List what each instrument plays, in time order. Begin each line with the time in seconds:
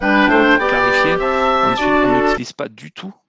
0.00 bassoon G3, clarinet D4, oboe B4, flute G5
0.28 bassoon A3, oboe C5
0.58 bassoon B3, clarinet G4, oboe D5
1.18 bassoon C4, oboe E5, flute A5
1.76 bassoon D4, clarinet F#4, oboe D5
2.08 oboe A4